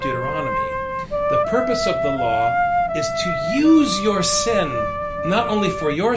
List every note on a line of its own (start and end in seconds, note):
0.00 1.07 C5
1.10 1.44 D5
1.44 2.16 E5
2.16 2.88 F5
2.88 3.60 E5
3.63 5.96 D5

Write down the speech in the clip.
Deuteronomy. The purpose of the law is to use your sin not only for your